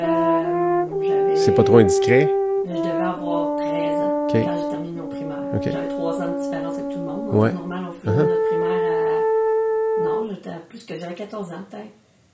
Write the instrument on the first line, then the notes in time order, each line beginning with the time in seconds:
horn
0.01 E4
0.43 F4
0.90 G4
2.69 E4
3.15 D4
4.93 C#4
8.05 A4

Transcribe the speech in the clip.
euh, j'avais. C'est pas trop indiscret? Je devais avoir 13 ans quand j'ai terminé mon primaire. J'avais 3 ans de différence avec tout le monde. Ouais. Normal, on finit Uh-huh. notre primaire à. Non, j'étais à plus que j'avais 14 ans peut-être.